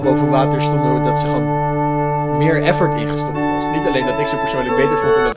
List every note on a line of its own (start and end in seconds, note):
0.00 3.33 D3
0.00 3.33 D4
0.00 4.68 A4
0.00 3.34 F#5
3.33 4.00 D4
3.33 3.99 F#4
3.33 5.00 A5
3.99 4.67 C#4
3.99 4.66 E4
4.67 5.01 B3
4.67 5.32 A4
4.67 5.32 C#5
5.01 5.32 A3
5.01 5.32 F#5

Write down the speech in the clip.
boven water stonden. Dat ze gewoon meer effort ingestopt was. Niet alleen dat ik ze persoonlijk beter vond omdat